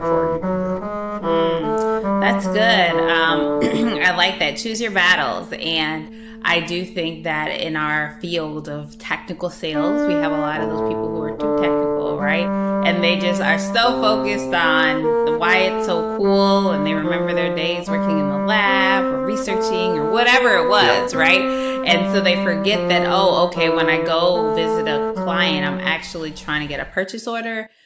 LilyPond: \new Staff \with { instrumentName = "bassoon" } { \time 4/4 \tempo 4 = 74 e8 fis8 gis8 e8 a8 g8 fis8 e8 | d4 a2.~ | a1 | d'4 a,4 d4 g4~ |
g4 c4 c'8 ais8 a4 | g4 f4 g4 c'4 | a4 b4 c'4 g4 | f4 e4 a4 fis4 | }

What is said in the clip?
far you can go. Hmm. That's good. Um, I like that. Choose your battles. And I do think that in our field of technical sales, we have a lot of those people who are too technical, right? And they just are so focused on why it's so cool and they remember their days working in the lab or researching or whatever it was, yeah. right? And so they forget that, oh, okay, when I go visit a client, I'm actually trying to get a purchase order